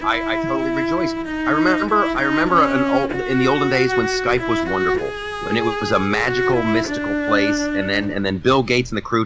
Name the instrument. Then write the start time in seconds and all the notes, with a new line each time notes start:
cello
0.00 E4
1.25 D#4
1.89 E4
2.16 D#4
2.47 C#4
3.12 F#4
4.38 E4
4.66 F#4
4.98 G#4
6.24 F#4
6.53 E4
6.86 D4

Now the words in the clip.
I, I totally rejoice. I remember I remember an old, in the olden days when Skype was wonderful when it was a magical, mystical place, and then and then Bill Gates and the crew